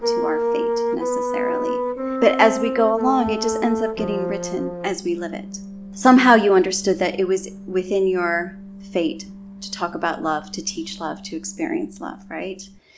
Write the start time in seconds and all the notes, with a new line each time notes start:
0.00 A#3
0.97 B3
1.95 C4
2.95 A3
3.96 F3
4.93 G3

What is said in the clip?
to our fate necessarily. But as we go along, it just ends up getting written as we live it. Somehow you understood that it was within your fate to talk about love, to teach love, to experience love, right?